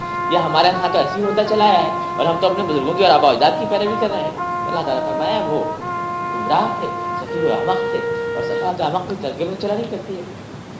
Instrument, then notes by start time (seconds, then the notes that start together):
trombone
0.00 F4
0.73 F#4
1.22 G#4
1.45 F4
3.37 D#4
3.84 F4
4.09 D#4
4.37 F4
4.83 D#4
5.80 F4
7.26 A#4